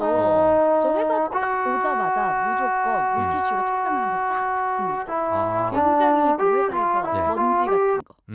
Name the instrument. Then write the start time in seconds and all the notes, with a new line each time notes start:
trombone
0.00 D#4
1.33 F#4
5.08 E4
5.74 D4
6.38 G4
6.71 F4
7.03 E4
7.36 F4
7.67 G4